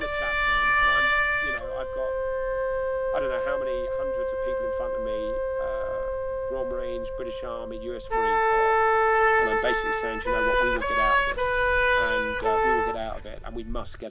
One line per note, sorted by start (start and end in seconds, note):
0.00 1.60 D5
1.60 8.09 C5
8.10 10.25 A4
10.25 10.79 B4
10.80 11.34 C#5
11.36 12.43 B4
12.43 12.97 A4